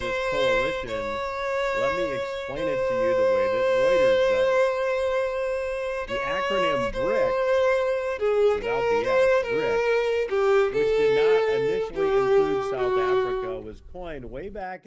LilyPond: \new Staff \with { instrumentName = "violin" } { \time 4/4 \tempo 4 = 141 c''2 cis''2~ | cis''2 c''2~ | c''1~ | c''2~ c''16 cis''4.~ cis''16~ |
cis''16 c''2. gis'8.~ | gis'16 ais'4 c''4 ais'4.~ ais'16~ | ais'16 g'4 a'2~ a'8. | g'2 fis'2 | }